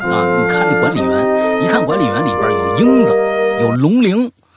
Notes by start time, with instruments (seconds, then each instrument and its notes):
0.00 tuba F3, trombone C4, horn A4, trumpet F5
0.49 trombone D4
0.95 tuba C4, trombone D#4, horn G4, trumpet D#5
1.41 horn A4
1.87 tuba A#3, trombone F4, horn A#4, trumpet D5
2.37 tuba G#3
2.82 tuba G3, trombone A#3, trumpet D#5